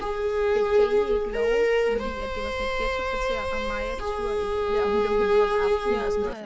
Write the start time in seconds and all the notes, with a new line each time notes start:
0.00 G#4
1.33 A#4
1.99 C5
3.99 G#4